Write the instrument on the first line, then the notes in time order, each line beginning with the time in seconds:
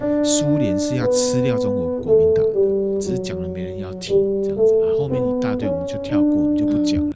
tuba
0.00 D4
1.00 B3
2.06 A3
2.53 G3
3.05 F#3
4.08 G3
4.56 A3
5.09 B3
5.62 C#4
6.09 D4